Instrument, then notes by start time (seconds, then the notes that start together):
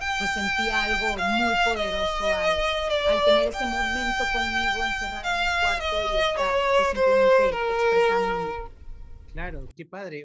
violin
0.00 G5
1.17 F5
1.75 D#5
2.89 D5
3.53 G5
5.23 F5
5.80 D#5
6.36 C#5
6.95 C5
7.51 A#4